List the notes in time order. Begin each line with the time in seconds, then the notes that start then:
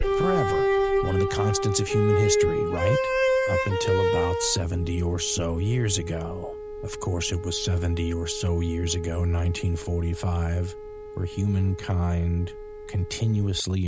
0.02 G4
1.87 G#4
2.77 C5
3.69 A#4
4.61 G#4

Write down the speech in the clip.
Forever. One of the constants of human history, right? Up until about 70 or so years ago. Of course, it was 70 or so years ago, 1945, where humankind, continuously